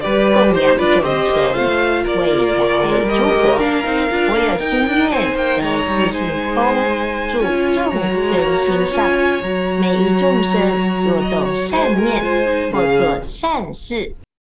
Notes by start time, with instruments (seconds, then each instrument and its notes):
0.00 cello G3, viola G4, violin B4 D5
0.53 cello D#4, violin C5
0.76 cello D4, viola F4, violin B4 D5
1.01 cello C4, viola G4, violin C5 D#5
1.30 cello A#3
1.52 cello A3, viola F4, violin F5
2.03 cello A#3, violin A#4 D5
2.81 cello G#3
3.03 cello G3, violin D#5
3.10 viola G4
3.34 cello G#3
3.58 cello A#3, viola D4, violin F5
3.83 cello C4, viola D#4
4.09 cello D4, viola F4
4.33 cello A#3, viola D4
4.59 viola D#4, cello D#4, violin G5
4.86 cello D4
5.10 cello C4, violin C5 G#5
5.35 cello A#3, violin G5
5.61 cello G#3, violin C#5 A#5
5.87 cello G3
6.11 cello G#3, violin C5 G#5
7.40 cello C#4, viola F4, violin C#5
7.89 cello F#3, viola F#4, violin A#5
8.15 cello G#3
8.41 cello A#3
8.67 cello B3
8.90 cello C#4, viola F4, violin G#5
9.42 cello F#3, viola F#4, violin A#5
11.21 violin D#5
11.43 violin C#5
11.70 cello G#3, violin C5 G#5
11.97 violin A#4
12.21 viola F4, violin C5
12.46 viola D#4
12.70 cello C#3, viola C#4, violin G#4 F5